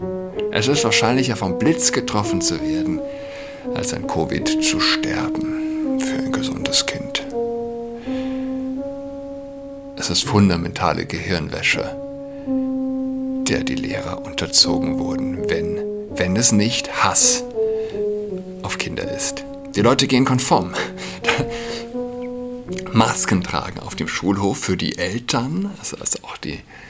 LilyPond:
\new Staff \with { instrumentName = "tuba" } { \time 4/4 \tempo 4 = 82 fis8 gis8 ais8 fis8 b4 e'8 dis'8 | cis'4 b8 cis'8 dis'2 | c'4 cis'4 ais4 c'4 | cis'2 cis2 |
cis'4 c'2 cis'4 | c'4 gis4 cis'4. b8 | a8 gis8 fis4 cis'4 cis4 | fis4 ais4 b4 fis4 | }